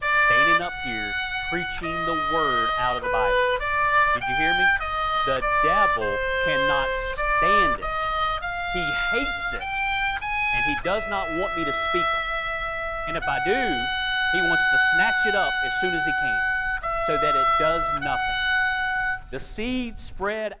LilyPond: \new Staff \with { instrumentName = "oboe" } { \time 4/4 \tempo 4 = 100 d''4 fis''2 dis''4~ | dis''4 b'4 d''4 g''4 | dis''4 d''4 c''2 | d''4 dis''4 f''2 |
g''4 gis''4 e''2~ | e''2 fis''2~ | fis''1 | e''2 fis''2 | }